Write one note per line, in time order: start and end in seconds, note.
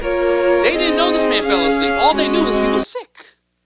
0.00 0.72 A#3
0.00 0.70 F4
0.00 0.71 A#4
0.00 0.71 C#5
0.70 1.39 C4
0.70 1.42 D#4
0.70 2.13 G#4
0.70 1.42 D#5
1.39 2.10 C#4
1.39 2.14 F5
1.45 2.50 C#4
2.11 2.83 G#3
2.11 2.84 F#4
2.11 2.84 D#5
2.50 2.84 C4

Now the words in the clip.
They didn't know this man fell asleep. All they knew is he was sick.